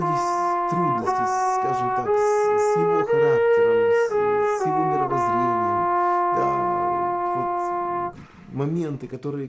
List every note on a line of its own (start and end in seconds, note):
0.00 1.02 F4
1.05 2.05 F#4
2.05 3.06 G#4
3.06 4.08 A#4
4.09 4.59 G#4
4.59 5.09 F#4
5.09 8.14 F4